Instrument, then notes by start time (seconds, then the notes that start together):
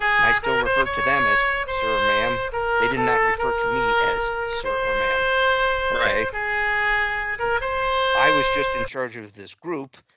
oboe
0.00 G#4
0.42 A#4
0.65 C5
0.85 C#5
1.67 C5
2.52 A#4
2.96 A4
3.37 A#4
4.64 C5
6.32 G#4
7.38 A#4
7.60 C5